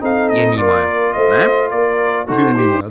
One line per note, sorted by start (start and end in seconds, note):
0.00 0.58 C4
0.00 0.57 D#4
0.00 0.58 A4
0.00 0.29 F5
0.29 0.57 D#5
0.57 1.15 A#3
0.57 2.27 F4
0.57 1.14 A#4
0.57 1.12 D5
1.12 1.71 A3
1.12 1.71 C5
1.12 1.69 D#5
1.70 2.27 A#3
1.70 2.27 A#4
1.70 2.27 D5
2.27 2.81 D#4
2.27 2.55 F#4
2.27 2.55 A4
2.27 2.81 C5
2.56 2.81 G4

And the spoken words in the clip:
je nimajo. Ne, ne nimajo,